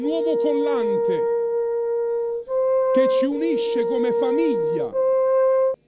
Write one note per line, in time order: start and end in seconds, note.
0.00 2.47 A#4
2.47 3.29 C5
3.30 4.92 A#4
4.92 5.74 C5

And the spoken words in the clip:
nuovo collante che ci unisce come famiglia.